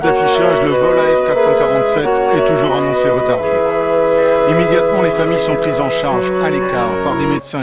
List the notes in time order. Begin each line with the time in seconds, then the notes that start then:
0.00 A#3 F#4 C#5 F#5
0.34 E5
0.69 B3 B4 D#5
1.33 A#3 G#4 E5
1.67 G#3
2.02 A#3 F#4 C#5 F#5
2.36 E5
2.67 B3 B4 D#5
3.36 E3 G#4 E5
6.06 F#3 F#4 C#5
6.72 F#2 A#4
7.06 E4